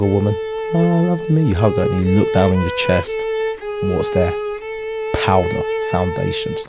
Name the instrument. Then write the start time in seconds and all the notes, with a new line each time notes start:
violin
0.01 A4
1.55 G#4
2.04 A4
2.54 B4
3.06 A4
3.59 G#4
4.60 A4